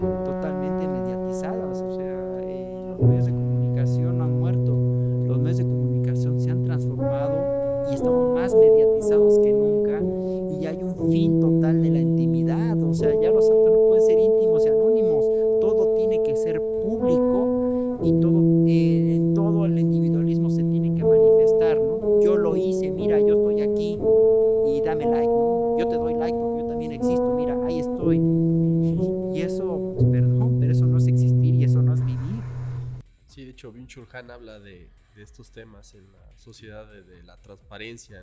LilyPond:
\new Staff \with { instrumentName = "tuba" } { \time 4/4 \tempo 4 = 60 fis2. b,4~ | b,2. cis'4 | b8 a8 gis4 fis4 e4~ | e4 a2.~ |
a4 b4 e2~ | e4 a4 gis8 fis8 gis4 | a4 ais2 b4 | e4 fis4 b,2 | }